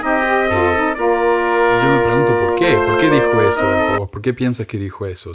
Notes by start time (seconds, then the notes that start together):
0.00 C4 D#4 G4 D#5
0.28 G4
0.49 F4 A4
0.75 D#4
0.94 A#3 F4 A#4 D5
2.60 A3 C5
3.07 A#3 D5
3.28 A#4
3.54 C4 D#4 D#5
3.77 A4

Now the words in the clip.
eh, yo me pregunto por qué. ¿Por qué dijo eso? ¿Por por qué piensas que dijo eso?